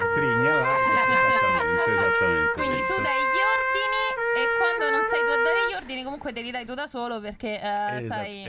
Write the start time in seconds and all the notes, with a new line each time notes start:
0.00 A#4
0.64 C5
1.59 A#4
2.58 C5
4.17 A#4
4.78 A4
5.09 A#4